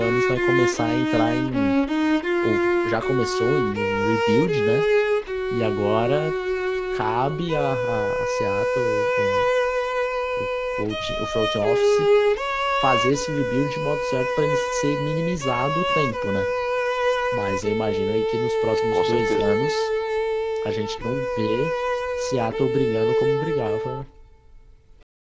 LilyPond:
\new Staff \with { instrumentName = "violin" } { \time 4/4 \tempo 4 = 80 fis'8 f'8 dis'4 cis'8 dis'8 f'4 | fis'4 ais'4 gis'4 fis'4~ | fis'2 b'2~ | b'2~ b'8 dis''4 gis'8~ |
gis'8 cis''4 b'2~ b'8~ | b'8 cis''4 b'2 a'8~ | a'1 | b'2 a'2 | }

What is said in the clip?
anos vai começar a entrar em. Ou já começou em um rebuild, né? E agora cabe a, a, a Seattle, o, o, coach, o front office, fazer esse rebuild de modo certo para ele ser minimizado o tempo, né? Mas eu imagino aí que nos próximos Com dois certeza. anos a gente não vê Seattle brigando como brigava,